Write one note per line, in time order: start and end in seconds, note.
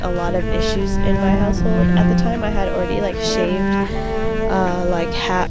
0.00 0.39 A#3
0.40 0.78 A3
0.78 1.55 G3
1.55 2.33 F3
2.36 3.13 A#3
3.13 3.47 A3
3.47 3.86 G3
3.87 4.65 A3
4.69 5.47 A#3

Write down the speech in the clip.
a lot of issues in my household. At the time, I had already like shaved, uh, like ha-